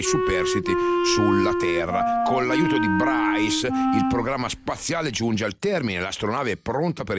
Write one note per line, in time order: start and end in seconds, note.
0.00 0.61 F#4
0.63 1.84 F4
1.86 2.44 A#3
2.44 3.64 D#4
3.64 4.25 C4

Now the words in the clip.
i superstiti sulla Terra. Con l'aiuto di Bryce, il programma spaziale spaziale giunge al termine, l'astronave è pronta per